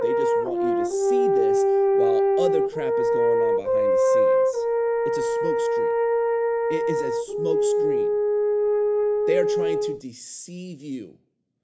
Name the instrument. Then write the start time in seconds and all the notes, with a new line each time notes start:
horn
0.00 A#4
0.46 F4
0.89 G4
2.72 A#4
3.64 C5
4.53 A#4
7.28 G#4